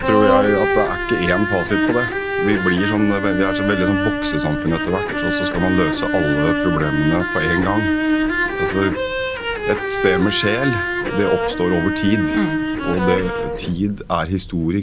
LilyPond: \new Staff \with { instrumentName = "cello" } { \time 4/4 \tempo 4 = 141 c'4 g'4 f'2 | dis'8 f'8 g'4 f'8 dis'8 d'4~ | d'2. dis'8 gis'8 | d'4 dis'4 d'2 |
dis'4 f'4 dis'4. f'8 | g'8 dis'8 c''4 ais'8 gis'8 g'4 | f'2 ais4 dis'4~ | dis'2 cis'8 b8 ais4 | }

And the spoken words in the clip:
tror jeg at det er ikke én fasit på det. Vi, sånn, vi er så veldig sånn boksesamfunn etter hvert, og så skal man løse alle problemene på en gang. Altså, et sted med sjel, det oppstår over tid. Mm. Og det, tid er historie,